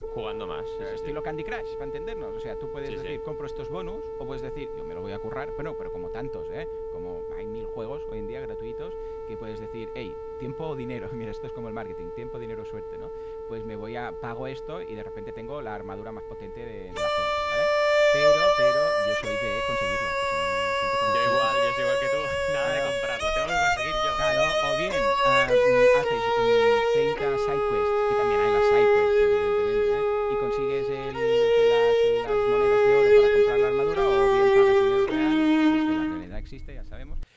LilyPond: \new Staff \with { instrumentName = "violin" } { \time 4/4 \tempo 4 = 53 a'1~ | a'1~ | a'1~ | a'2. d''4~ |
d''4 cis''2.~ | cis''8 dis''16 f''16 dis''4 cis''8 b'8 ais'4 | gis'2.~ gis'8 ais'8~ | ais'8 gis'4. g'4 dis'4 | }